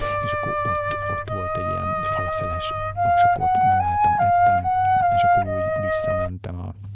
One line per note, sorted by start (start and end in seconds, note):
0.00 1.25 D5
1.26 2.94 D#5
2.95 3.37 F5
3.37 3.79 F#5
3.79 4.18 G#5
4.18 4.60 F5
4.62 5.02 F#5
5.02 5.44 F5
5.44 6.28 D#5